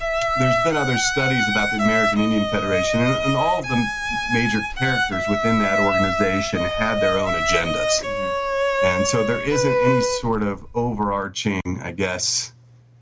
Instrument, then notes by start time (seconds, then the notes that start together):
violin
0.00 E5
0.72 F#5
1.79 E5
2.16 D#5
3.63 G#5
4.76 F#5
5.11 E5
6.54 D#5
7.26 E5
7.64 D#5
8.02 C#5
9.50 B4